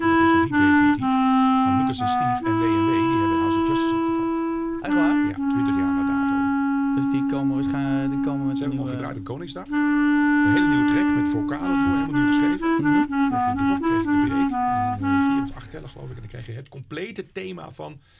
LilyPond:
\new Staff \with { instrumentName = "clarinet" } { \time 4/4 \tempo 4 = 124 e'4 d'4 c'2 | b4 e'2.~ | e'2 d'4 cis'4~ | cis'1~ |
cis'1 | d'1 | cis'4 d'4 e'8 d'8 cis'8 b8 | cis'8 e'8 d'8 cis'8 b4 cis'4 | }